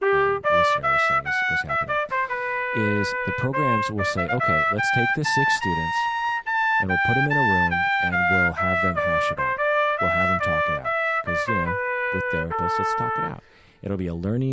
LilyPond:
\new Staff \with { instrumentName = "trumpet" } { \time 4/4 \tempo 4 = 144 g'4 d''4 e''4 fis''4 | e''8 d''8 c''8 b'2~ b'8~ | b'8 c''4 d''8 e''16 f''16 e''4 g''8~ | g''8 a''4 ais''2 a''8~ |
a''8 g''4 a''4 g''4 f''8~ | f''8 e''4 d''4 c''8 d''4 | e''4 d''4 e''4 d''8 c''8 | b'2 a'2 | }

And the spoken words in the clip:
um, listener was saying is was happening, is the programs will say, okay, let's take the six students and we'll put them in a room and we'll have them hash it out. We'll have them talk it out because, you know, we're therapists. Let's talk it out. It'll be a learning